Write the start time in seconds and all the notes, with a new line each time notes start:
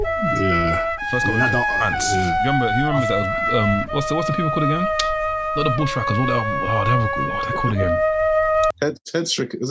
0.03 E5
0.97 G#5
1.93 F#5
2.89 E5
3.87 D#5
5.78 C#5
7.75 D#5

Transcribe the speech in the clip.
Yeah. First I mean, couple entries, pants. yeah. You remember? Who remembers that? Was, um, what's the what's the people called again? Not the Bushwhackers. What they are? Oh, they have a, what they called again? head head strickers.